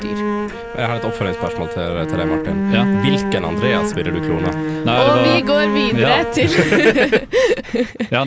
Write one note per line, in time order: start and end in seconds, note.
0.00 0.49 G#3
0.51 1.95 A#3
1.95 2.45 D#3
2.46 3.43 G3
3.43 3.92 G#3
3.92 4.90 D#3
4.95 5.41 C4
5.41 5.90 G#3
5.90 6.40 A#3
6.40 6.90 D#3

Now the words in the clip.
dyr. Jeg har et oppfølgingsspørsmål til, til deg, Martin. Ja. Hvilken Andreas ville du klone? Nei, og var- vi går videre Ja. til Ja,